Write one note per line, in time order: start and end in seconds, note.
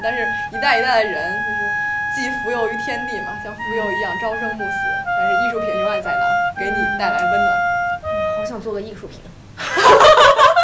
0.00 0.49 G#5
0.52 1.00 G5
1.00 3.57 G#5
3.57 4.30 A#5
4.30 4.55 G#5
4.58 5.05 G5
5.05 5.53 F5
5.53 6.02 D#5
6.02 6.52 F5
6.55 7.00 G5
7.00 7.98 F5
8.02 8.51 D#5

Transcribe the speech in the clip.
但是一代一代的人就是。既浮游于天地嘛，像蜉蝣一样朝生暮死，但是艺术品永远在那儿，给你带来温暖。我好想做个艺术品。